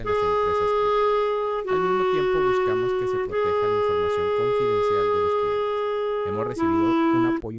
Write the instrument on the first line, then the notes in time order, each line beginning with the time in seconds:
clarinet
0.04 G#4
1.64 F#4
3.29 G#4
6.56 E4